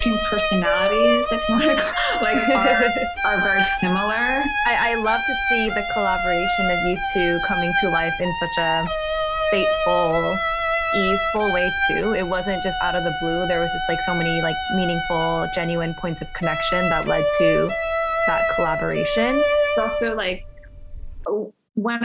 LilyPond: \new Staff \with { instrumentName = "violin" } { \time 4/4 \tempo 4 = 95 dis''4 d''4 dis''4 f''4~ | f''4 g''4 gis''2 | g''4 f''2 g''4~ | g''4 ais''4 dis''2 |
e''2 g''4 fis''4~ | fis''1~ | fis''2 e''4 d''4 | e''2 d''2 | }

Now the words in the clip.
cream personalities, if you want to call, like are, are very similar. I, I love to see the collaboration of you two coming to life in such a fateful, easeful way too. It wasn't just out of the blue. There was just like so many like meaningful, genuine points of connection that led to that collaboration. It's also like when